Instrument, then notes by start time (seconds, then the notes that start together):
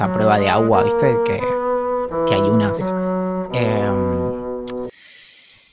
bassoon
0.01 F#3
0.35 G#3
0.71 A#3
1.38 B3
2.09 E3
2.79 F#3
3.48 B2